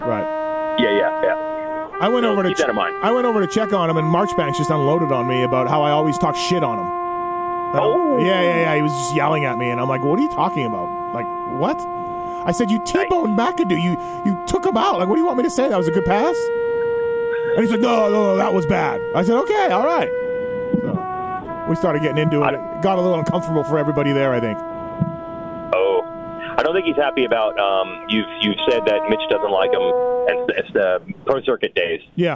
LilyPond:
\new Staff \with { instrumentName = "trombone" } { \time 4/4 \tempo 4 = 63 dis'2 g'2 | f'1~ | f'1~ | f'1~ |
f'8 ais'2.~ ais'8~ | ais'8 b'4. fis'8 e'4.~ | e'1~ | e'2 dis'4 b4 | }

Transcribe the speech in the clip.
Right. Yeah, yeah, yeah. I went So over to keep that in mind. I went over to check on him, and Marchbanks just unloaded on me about how I always talk shit on him. Oh. yeah, yeah, yeah. He was just yelling at me, and I'm like, "What are you talking about? Like, what?" I said, "You T-boned McAdoo. You you took him out. Like, what do you want me to say? That was a good pass?" And he's like, "No, no, no, that was bad." I said, "Okay, all right." We started getting into it. It got a little uncomfortable for everybody there. I think. Oh, I don't think he's happy about. Um, you've you've said that Mitch doesn't like him, and it's, the pro circuit days Yeah.